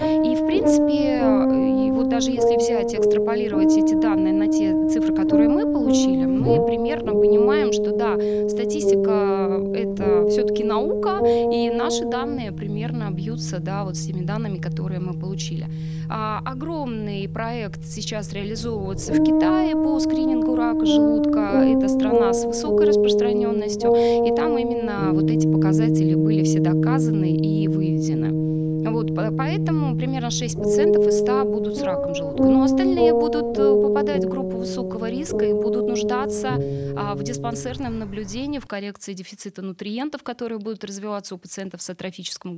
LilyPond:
\new Staff \with { instrumentName = "tuba" } { \time 4/4 \tempo 4 = 51 dis'8 d'8 c'4 ais8 gis8 dis'4~ | dis'8 d'8 c'8 ais8 gis4. g8~ | g8 gis4 ais4 dis4.~ | dis1~ |
dis16 dis'4. d'8 c'8 ais8 gis8.~ | gis16 ais4 dis2~ dis8.~ | dis2 gis4 cis'8 c'8 | ais8 gis8 fis4 gis4 cis4 | }